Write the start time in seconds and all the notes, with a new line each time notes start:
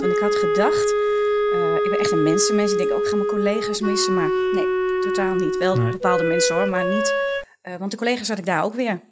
0.00 G#4
3.80 F#4
5.99 B4
6.71 C#5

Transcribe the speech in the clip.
Want ik had gedacht, eh, ik ben echt een mensenmens. Ik denk ook, ik ga mijn collega's missen. Maar nee, totaal niet. Wel Nee. bepaalde mensen hoor, maar niet. eh, want de collega's had ik daar ook weer.